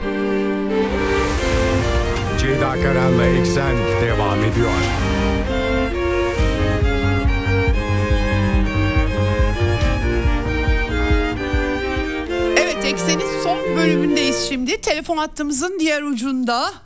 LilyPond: <<
  \new Staff \with { instrumentName = "violin" } { \time 4/4 \tempo 4 = 132 g'4. a'8 ais'4 c''4 | d''8 dis''16 f''16 dis''8 d''8 c''2 | cis''4 dis''4 f''4 dis''4 | f''4 cis''4 dis''4 f''4 |
g''4 gis''2 g''4 | gis''2. g''4 | f''4 g''2 f''8 dis''8~ | dis''8 d''8 c''2 d''4 | }
  \new Staff \with { instrumentName = "violin" } { \time 4/4 d'2 g'4 f'4~ | f'4 g'4 a'2 | ais'4 gis'8 fis'8 f'4 ais'4 | c''4 ais'4. gis'4. |
ais'4 c''2 cis''4 | c''4 d''4 ais'2 | gis'4 g'2 c''4 | ais'2 a'4 ais'4 | }
  \new Staff \with { instrumentName = "viola" } { \time 4/4 ais4. c'8 d'4 c'4 | ais2 f'2~ | f'4 dis'4 cis'2 | c'4 f'4 dis'4 cis'4~ |
cis'4 dis'2.~ | dis'4 f'8 dis'8 f'8 d'8 dis'4~ | dis'4 d'4 dis'4 f'4 | g'2 f'2 | }
  \new Staff \with { instrumentName = "cello" } { \time 4/4 g2. a4 | ais4 dis4 f2 | ais4 c'4 cis'4 g4 | a4 ais4 c'4 cis'4 |
ais4 gis4 g4 dis4 | gis4 ais8 c'8 d'8 ais8 dis'4~ | dis'4 b4 c'8 ais8 a4 | g8 f8 dis4 f4 ais,4 | }
>>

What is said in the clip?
Ceyda Karan'la Eksen devam ediyor. Evet Eksen'in son bölümündeyiz şimdi. Telefon hattımızın diğer ucunda